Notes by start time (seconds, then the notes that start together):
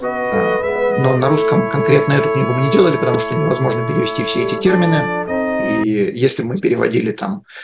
0.00 B3 F#4 B4 D#5
0.30 A3
0.61 G#3 B3 E5
0.92 D#5
1.19 A3 E4 A4 C#5
4.35 G3
4.65 F3 D4 D5
5.26 C4 D#4 D#5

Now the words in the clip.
А, но на русском конкретно эту книгу мы не делали, потому что невозможно перевести все эти термины. И если мы переводили там